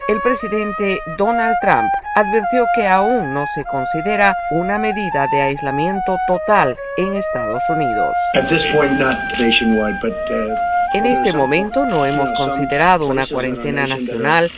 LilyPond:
\new Staff \with { instrumentName = "flute" } { \time 4/4 \tempo 4 = 149 cis''4 dis''2 f''4 | g''4 gis''4 f''4 fis''4 | gis''4 f''2~ f''8. fis''16~ | fis''16 gis''8 a''4 gis''4 fis''4 dis''16~ |
dis''8. cis''4 dis''4 f''4~ f''16~ | f''8. g''2.~ g''16~ | g''4 dis''4 f''4 g''4 | gis''4 f''2. | }